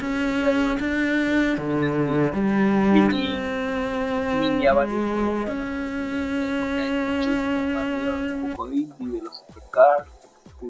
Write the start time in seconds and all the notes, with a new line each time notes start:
0.00 C#4
0.79 D4
1.57 D3
2.33 G3
3.11 C4
4.69 G#3
5.47 C#4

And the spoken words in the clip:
el, día de hoy en este mini mini abanico de todas las posibilidades que hay, porque hay muchísimas más, ¿no? Ya un poco de Indy, de los supercars,